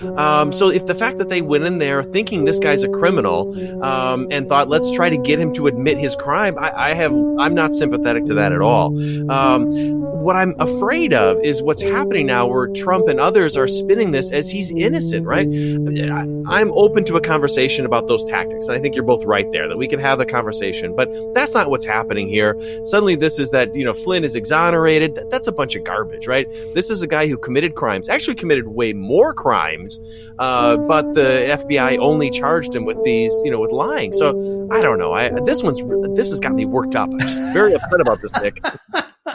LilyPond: \new Staff \with { instrumentName = "tuba" } { \time 4/4 \tempo 4 = 51 fis2 g4 fis4 | b4 cis'4 d'4 d4 | d'8 cis'8 b8 a8 g4 a8 g8 | fis8 e8 d4 a2~ |
a1~ | a1~ | a2 d'8 cis'8 b4 | a4 g8 a8 b8 g8 c'4 | }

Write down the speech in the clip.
Um, so, if the fact that they went in there thinking this guy's a criminal um, and thought, let's try to get him to admit his crime, I, I have, I'm not sympathetic to that at all. Um, what I'm afraid of is what's happening now, where Trump and others are spinning this as he's innocent, right? I'm open to a conversation about those tactics. And I think you're both right there that we can have the conversation, but that's not what's happening here. Suddenly, this is that, you know, Flynn is exonerated. That's a bunch of garbage, right? This is a guy who committed crimes, actually committed way more crimes, uh, but the FBI only charged him with these, you know, with lying. So I don't know. I this one's this has got me worked up. I'm just very upset about this, Nick.